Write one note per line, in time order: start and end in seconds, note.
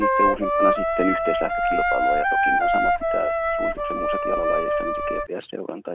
0.00 0.36 C5
0.40 0.74 D5
0.74 1.48 E5
1.48 2.23 F5
2.23 2.60 G5
2.60 2.97 F5
3.00 3.75 E5
3.76 5.26 D5